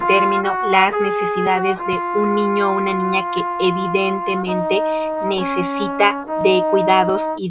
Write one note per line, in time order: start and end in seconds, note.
0.00 0.44 F4
0.44 0.88 F#4
0.92 1.55 G#4
1.55 1.77 F#4
1.78 4.47 F4
4.47 5.36 D#4
5.37 6.26 C#4
6.26 7.38 D#4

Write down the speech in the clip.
término las necesidades de un niño o una niña que evidentemente necesita de cuidados y